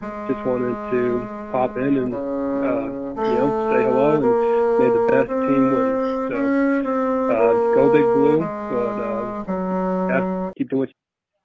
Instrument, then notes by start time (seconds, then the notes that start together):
bassoon
0.01 G#3
2.10 C#3
3.15 A3
4.21 A#3
5.27 C4
6.32 C#4
6.83 C4
7.37 A#3
8.38 G#3
9.46 F#3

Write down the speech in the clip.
just wanted to pop in and uh, you know say hello and may the best team win. So uh, go big blue, but uh, yeah, keep doing what.